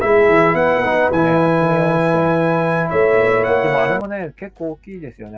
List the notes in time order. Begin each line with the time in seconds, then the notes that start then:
0.00 G#3 E4 G#4 E5
0.28 E3
0.53 B3 B4 F#5
0.84 D#4
1.11 E3 E4 G#5
2.89 A3 C#5 E5
3.43 A#3 F#5